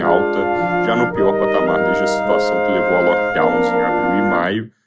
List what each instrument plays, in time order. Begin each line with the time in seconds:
0.00 tuba G#3, trombone D4, horn F4, trumpet F5
0.58 tuba F3
1.09 tuba G3, trombone D#4, horn A#4
1.15 trumpet D#5
1.66 trumpet F5
2.24 tuba G#3, horn C5
3.33 tuba A#3, trombone D4, horn A#4
3.88 horn F4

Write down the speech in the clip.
alta, já no pior patamar desde a situação que levou a lockdowns em abril e maio,